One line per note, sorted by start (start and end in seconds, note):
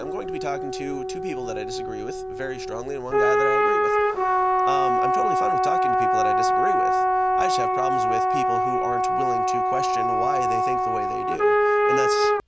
0.00 3.10 F#4
3.10 4.14 G#4
4.15 11.38 F#4
11.38 12.40 G#4